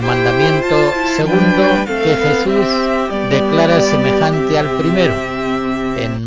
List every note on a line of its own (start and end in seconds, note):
0.00 0.63 E4
0.00 0.60 G4
0.00 1.24 C5
0.00 0.61 G5
0.60 0.91 F4
0.60 1.22 F4
0.60 1.23 A5
0.94 1.24 E4
1.22 1.53 F3
1.22 1.86 D4
1.22 1.86 B4
1.22 1.85 G5
1.56 1.87 G3
1.85 2.19 A3
1.85 3.10 C4
1.85 2.47 A4
1.85 2.47 F5
2.19 2.46 B3
2.46 3.08 C4
2.46 6.18 G4
2.46 3.10 E5
3.10 4.33 G3
3.10 4.34 B3
3.10 4.32 D5
4.32 6.19 C3
4.32 6.19 C4
4.32 6.17 E5